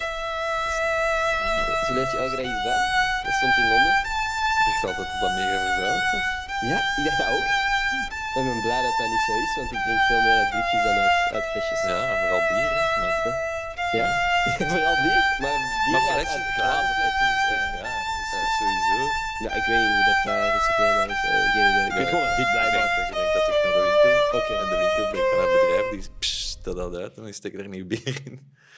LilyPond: \new Staff \with { instrumentName = "violin" } { \time 4/4 \tempo 4 = 74 e''2. fis''4 | g''4 a''4 fis''2 | g''2 a''2 | g''4 f''4 e''2~ |
e''4 f''4 g''4 a''4 | g''2 a''2 | g''4 e''4 g''4 f''4~ | f''8 dis''8 d''4 dis''4 c''4 | }